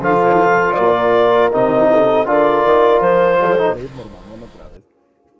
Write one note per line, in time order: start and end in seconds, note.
0.00 0.75 F3
0.00 1.51 F4
0.00 0.75 A4
0.00 0.73 F5
0.73 1.51 A#2
0.73 1.87 A#4
0.73 1.48 D5
1.51 2.25 C3
1.51 2.25 D#4
1.51 2.26 D#5
1.90 2.27 A4
2.25 2.63 D3
2.25 3.57 F4
2.25 3.39 A#4
2.25 3.00 D5
2.65 3.00 D#3
3.00 3.75 F3
3.00 3.75 C5
3.39 3.77 A4
3.57 3.76 D#4